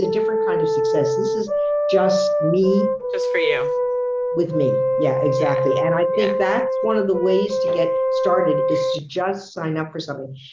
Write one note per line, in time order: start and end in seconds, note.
0.00 1.47 A4
1.47 2.59 D5
2.62 2.99 C5
2.99 4.49 B4
4.49 7.11 C5
7.11 7.49 B4
7.49 8.99 C5